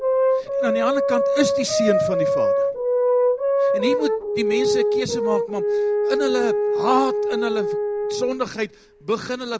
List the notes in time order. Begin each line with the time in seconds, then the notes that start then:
0.00 C5
0.45 C#5
1.67 D#5
2.09 C#5
2.74 B4
3.37 C#5
3.79 B4
3.99 A4
4.21 G#4
5.08 A#4
5.48 G#4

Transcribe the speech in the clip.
En aan die ander kant is die seun van die Vader. En hier moet die mense 'n keuse maak, maar in hulle haat, in hulle sondigheid begin hulle